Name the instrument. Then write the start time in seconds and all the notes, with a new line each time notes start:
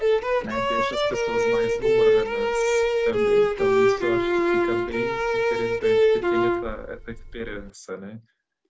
violin
0.00 A4
0.22 B4
0.50 C#5
0.92 D5
1.12 A#4
1.82 A4
2.25 A#4
3.12 G#4
3.58 G4
4.00 F4
4.92 A#4
5.81 A4
6.22 F4